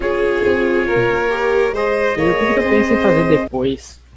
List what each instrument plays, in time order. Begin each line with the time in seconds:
0.00 tuba C#4, viola F4, violin G#4, trumpet C#5
0.44 tuba C4
0.87 tuba A#3, violin A#4
1.29 viola G4
1.72 tuba G#3, viola G#4, violin C5, trumpet D#5
2.17 tuba A#3, violin C#5
2.59 tuba C4, violin C5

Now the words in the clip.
Sim, sim, imagino. Uhum. E o que, que tu pensa em fazer depois?